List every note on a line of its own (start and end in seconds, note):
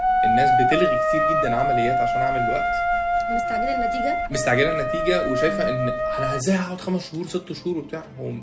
0.00 0.71 F#5
0.71 1.43 D#5
1.43 4.29 F5
4.30 6.41 D#5